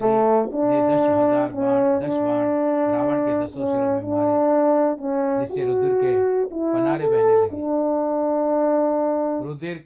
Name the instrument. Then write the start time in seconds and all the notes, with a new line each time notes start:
horn
0.00 A3
0.52 D4
1.51 C#4
2.01 D4
3.51 C#4
4.01 D4
4.97 C#4
5.49 F#4
6.50 E4
6.99 A4
7.51 D4